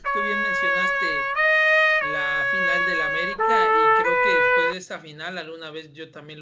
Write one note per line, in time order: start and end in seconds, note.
0.05 1.35 C#5
1.35 2.00 D#5
2.00 3.35 C#5
3.39 4.04 A4
4.04 4.71 B4